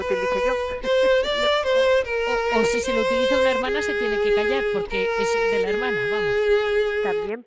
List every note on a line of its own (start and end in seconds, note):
0.00 0.81 B4
0.83 1.23 C5
1.23 1.63 D5
1.63 2.04 C5
2.04 2.83 A#4
2.83 3.64 C5
3.64 4.86 G#4
4.89 5.66 A#4
5.66 7.28 G#4